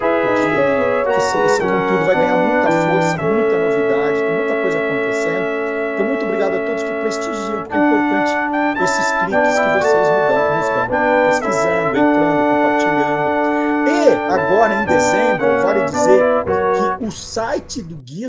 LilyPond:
<<
  \new Staff \with { instrumentName = "trumpet" } { \time 4/4 \tempo 4 = 113 e''2 ais''4 fis''4~ | fis''4 g''4 e''2~ | e''1~ | e''2~ e''8 fis''4. |
g''8 a''4 g''4 a''4.~ | a''8 g''4 e''4 fis''4.~ | fis''2~ fis''8 g''8 a''4 | g''4 fis''8 e''8 d''4 cis''4 | }
  \new Staff \with { instrumentName = "horn" } { \time 4/4 b'4 cis''4. b'8 ais'4 | b'2 a'2~ | a'1~ | a'1~ |
a'4. d''2~ d''8 | cis''8 b'4 a'2~ a'8~ | a'1 | b'4 cis''4 b'4 ais'4 | }
  \new Staff \with { instrumentName = "trombone" } { \time 4/4 gis'2 fis'4 cis'4 | d'2 cis'2~ | cis'1~ | cis'2~ cis'8 d'4.~ |
d'8 e'4 d'8 e'8 fis'4 e'8~ | e'8 d'4 e'4 d'4.~ | d'2. e'4 | d'4 cis'4 d'8 e'8 fis'4 | }
  \new Staff \with { instrumentName = "tuba" } { \time 4/4 e'8 dis'8 cis'8 b8 ais8 gis8 fis4 | b4 e4 a2~ | a1~ | a2~ a8 d'4.~ |
d'8 cis'4 b4 a4.~ | a8 b4 cis'4 d'4.~ | d'2. cis'4 | b4 ais4 b4 fis4 | }
>>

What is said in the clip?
de que esse, esse conteúdo vai ganhar muita força, muita novidade, tem muita coisa acontecendo. Então, muito obrigado a todos que prestigiam, porque é importante esses cliques que vocês nos dão, pesquisando, entrando, compartilhando. E agora, em dezembro, vale dizer que o site do Guia